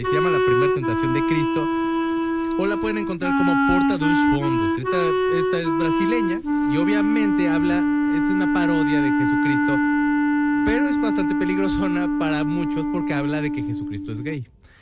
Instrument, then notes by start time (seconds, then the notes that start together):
clarinet
0.02 F#4
0.79 E4
3.20 C#4
3.98 D4
4.38 E4
4.82 F#4
5.60 E4
6.41 D4